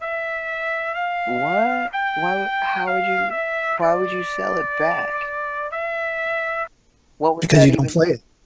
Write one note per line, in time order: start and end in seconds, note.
0.00 0.94 E5
0.94 1.89 F5
1.92 2.87 G5
2.87 3.30 F5
3.30 3.78 E5
3.81 5.71 D5
5.71 6.66 E5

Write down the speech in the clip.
What? Why would? How would you? Why would you sell it back? What would Because that you don't even- play it.